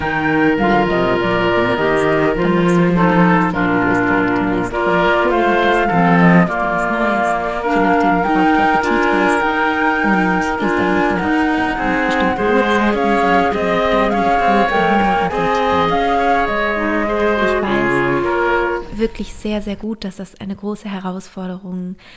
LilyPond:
<<
  \new Staff \with { instrumentName = "flute" } { \time 4/4 \tempo 4 = 102 g''4 f''8 dis''8 d''4 dis''4 | c''2 ais'2 | d''4 f''4. dis''8 d''4~ | d''4 f''4 g''4 gis''4 |
g''2 gis''4 fis''4~ | fis''2 f''4 dis''4 | f''4 g''4 gis''4 f''4 | dis''2 cis''2 | }
  \new Staff \with { instrumentName = "oboe" } { \time 4/4 ais'1~ | ais'4 a'4 f'2 | ais'4 c''4 a'4 f'4~ | f'4 ais'2.~ |
ais'1 | gis'4 c''4 cis''4 dis''4 | cis''2 dis''4. cis''8~ | cis''4 c''4 gis'4 ais'4 | }
  \new Staff \with { instrumentName = "clarinet" } { \time 4/4 dis'4 f'2 g'4 | f'4 dis'4 d'2 | f'2 c'4 ais4~ | ais4 d'4 dis'4 f'4 |
dis'2 f'4 dis'4~ | dis'4 gis'2.~ | gis'4 ais'4 gis'2~ | gis'8 dis'8 gis'8 fis'8 f'2 | }
  \new Staff \with { instrumentName = "cello" } { \time 4/4 dis4 d8 c8 ais,4 dis4 | f2 ais,2 | ais4 a4 f4 ais4~ | ais2 dis'4 d'4 |
dis'2 d'4 dis'4 | c'4 gis4 cis'4 c'4 | cis'8 c'8 a8 ais8 c'4 cis'4 | gis2 cis4 ais4 | }
>>